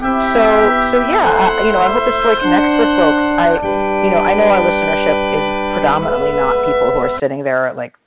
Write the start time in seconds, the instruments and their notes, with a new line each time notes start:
0.00 tuba C4, trombone E4, oboe G4 E5
0.61 tuba B3
1.19 tuba A3, oboe C5 F#5
1.83 oboe E5
2.40 tuba D4, trombone D4, oboe F#5
3.62 tuba G3, oboe B4 G5
6.00 tuba G#3, trombone B3, oboe E5